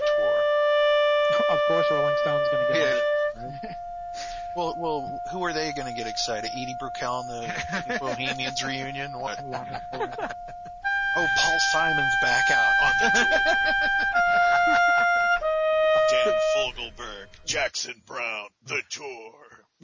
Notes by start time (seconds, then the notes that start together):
0.00 D5
3.33 F5
10.83 G5
14.13 F5
15.40 D#5